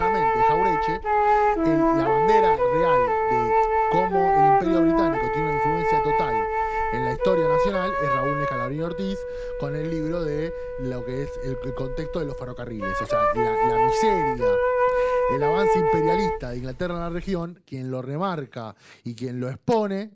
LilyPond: \new Staff \with { instrumentName = "flute" } { \time 4/4 \tempo 4 = 117 a'2 gis'4 e'4 | a'4 b'4 a'2 | g'4 e'4 a'2~ | a'2 b'4 cis''4~ |
cis''4 b'2.~ | b'1~ | b'4 cis''8 d''8 a'2 | b'2 a'2 | }